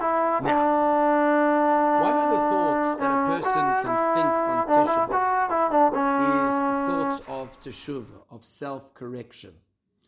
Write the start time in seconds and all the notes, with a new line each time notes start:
0.00 E4
0.46 D4
2.98 C#4
3.44 F#4
3.85 E4
4.67 D4
4.86 E4
5.12 F#4
5.49 E4
5.70 D4
5.93 C#4